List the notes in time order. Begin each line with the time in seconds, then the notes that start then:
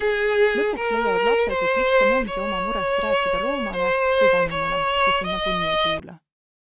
0.00 G#4
0.76 A#4
1.49 C5
2.27 C#5
3.73 C5
4.50 C#5
5.24 D#5